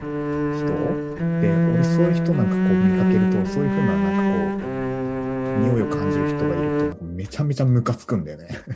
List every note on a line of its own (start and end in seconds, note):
0.01 1.16 D3
1.19 2.31 E3
2.31 3.45 F#3
3.45 4.60 G3
4.62 5.77 C3
5.77 6.92 D3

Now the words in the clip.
人？で、俺そういう人なんかこう見かけると、そういう風ななんかこう、匂いを感じる人がいるとなんかめちゃめちゃムカつくんだよね。